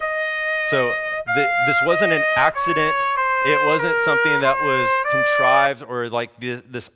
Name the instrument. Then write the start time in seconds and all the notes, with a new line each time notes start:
trumpet
0.00 D#5
1.26 F5
1.88 D#5
2.54 C#5
3.16 C5
3.78 A#4
4.44 C5
5.04 D5